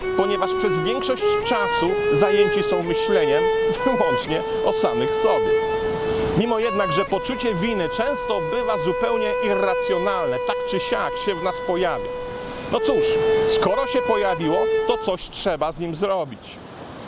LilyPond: \new Staff \with { instrumentName = "violin" } { \time 4/4 \tempo 4 = 127 fis'2~ fis'8 gis'8 ais'4 | gis'2 a'2 | b'4 a'2.~ | a'2 cis''4 b'4~ |
b'1~ | b'1~ | b'2. a'4~ | a'4 b'4. a'4. | }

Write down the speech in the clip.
ponieważ przez większość czasu zajęci są myśleniem wyłącznie o samych sobie. Mimo jednak, że poczucie winy często bywa zupełnie irracjonalne, tak czy siak się w nas pojawia. No cóż, skoro się pojawiło, to coś trzeba z nim zrobić.